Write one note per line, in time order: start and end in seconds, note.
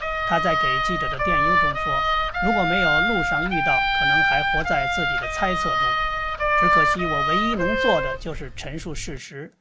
0.00 1.17 D#5
1.18 1.74 D5
1.74 2.32 D#5
2.33 3.50 F5
3.50 4.64 G5
4.64 5.21 F5
5.21 6.38 D#5
6.39 6.97 D5
6.98 7.56 D#5
7.58 8.16 C5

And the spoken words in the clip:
他在给记者的电邮中说：“如果没有路上遇到，可能还活在自己的猜测中。只可惜我唯一能做的就是陈述事实。